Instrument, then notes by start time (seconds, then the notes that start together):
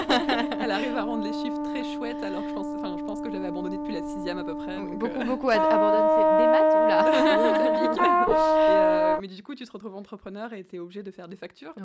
trombone
0.00 D4
5.53 D#4
7.97 F4
8.30 D#4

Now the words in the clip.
Elle arrive à rendre les chiffres très chouettes, alors que je pense, enfin, je pense que j'avais abandonné depuis la sixième à peu près. beaucoup, euh, beaucoup abandonnent. C'est des maths ou là? Et Mais du coup, tu te retrouves entrepreneur et tu es obligé de faire des factures